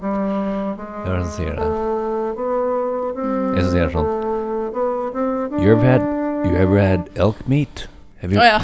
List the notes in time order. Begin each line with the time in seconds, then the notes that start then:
0.00 G3
0.76 G#3
1.56 A3
2.35 B3
3.14 C4
3.93 A3
4.72 B3
5.12 C4
5.49 D4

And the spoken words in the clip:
Det er det som sier det. Mm. Jeg som sier sånn You ever had You ever had elk meat? Å oh, ja.